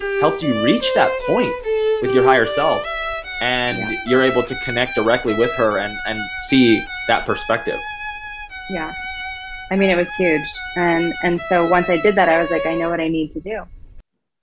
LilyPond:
\new Staff \with { instrumentName = "violin" } { \time 4/4 \tempo 4 = 148 g'4 d''4 c''4 b'4 | a'4 g'4 d''4 e''4 | fis''4 g''4 e''4 fis''4 | g''8 fis''8 e''4 fis''2 |
g''4 fis''4 gis''2~ | gis''4 fis''2. | gis''2 fis''2 | e''2 cis''2 | }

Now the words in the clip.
helped you reach that point with your higher self, and yeah. you're able to connect directly with her and and see that perspective. Yeah. I mean it was huge. And and so once i did that i was like i know what i need to do.